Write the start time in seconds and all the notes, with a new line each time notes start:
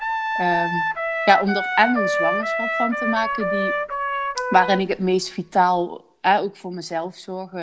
0.00 A5
0.95 E5
1.47 F#5
1.95 D5
2.42 E5
2.91 D5
3.15 C#5
3.40 D5
3.89 C#5
4.35 B4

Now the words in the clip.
Ehm, ja, om er en een zwangerschap van te maken die, waarin ik het meest vitaal, hè, ook voor mezelf zorgen.